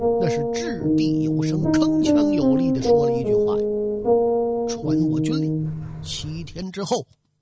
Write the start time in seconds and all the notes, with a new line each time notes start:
0.00 A#3
0.80 D#3
1.64 D#4
2.05 D4
2.41 C4
2.84 A#3
3.23 G#3
4.04 A#3
4.83 D#3